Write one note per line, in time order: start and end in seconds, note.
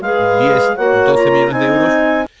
0.00 0.75 G#3
0.00 0.77 G#4
0.00 0.75 B4
0.00 0.76 F5
0.75 1.51 A#3
0.75 1.14 F#4
0.75 1.50 C#5
0.75 1.14 F#5
1.14 1.50 F4
1.14 1.51 A#5
1.50 2.26 C4
1.50 2.25 D#4
1.50 2.27 D#5
1.50 2.26 G#5